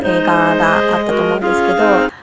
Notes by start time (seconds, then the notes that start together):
0.00 G#3 D#4 C5 D#5
0.70 G#4
1.06 F#4 A#4
1.39 C#4 F4 G#4 F5
1.76 C4 D#4